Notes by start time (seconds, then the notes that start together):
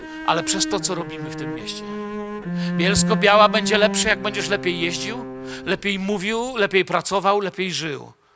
0.00 D#4
0.78 D#3
1.60 G#3
2.44 F3
3.26 G3
4.09 C3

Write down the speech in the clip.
ale przez to, co robimy w tym mieście. Bielsko-Biała będzie lepsze, jak będziesz lepiej jeździł, lepiej mówił, lepiej pracował, lepiej żył.